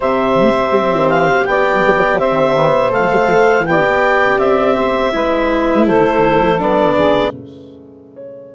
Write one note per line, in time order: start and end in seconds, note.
0.00 0.70 C3
0.00 2.89 G4
0.00 1.46 C5
0.00 1.09 E5
0.70 1.43 C4
1.09 1.45 F5
1.45 2.20 B3
1.45 2.19 D5
1.45 2.18 G5
2.18 2.55 C4
2.18 3.65 C5
2.18 2.92 E5
2.55 2.90 B3
2.89 3.64 A3
2.89 3.62 A4
2.89 3.66 F5
3.66 4.38 B3
3.66 5.11 G4
3.66 4.75 D5
3.66 4.39 G5
4.38 5.12 C4
4.38 5.85 E5
4.75 5.12 C5
5.11 5.86 G#3
5.11 6.57 E4
5.11 5.87 B4
5.86 6.59 A3
5.86 6.94 A4
5.86 6.60 C5
6.58 7.30 B3
6.58 7.30 D4
6.58 7.30 D5
6.94 7.30 G#4